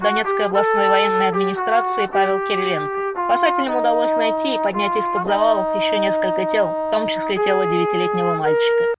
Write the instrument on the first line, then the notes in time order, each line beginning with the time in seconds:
trombone
0.01 F#4
0.24 G4
0.54 A4
1.33 G4
1.56 F#4
2.12 G4
3.15 F4
3.67 D#4
4.73 F4
5.27 D#4
7.35 G#4
8.43 A#4